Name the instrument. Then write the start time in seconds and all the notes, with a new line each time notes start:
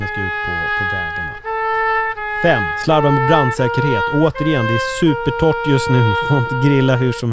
oboe
0.00 G#4
1.44 A4
2.15 G#4
2.88 A4
3.57 A#4
4.34 C5
5.05 A#4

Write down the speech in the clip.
ni ska ut på, på vägarna. 5. Slarva med brandsäkerhet. Återigen, det är supertorrt just nu. Ni får inte grilla hur som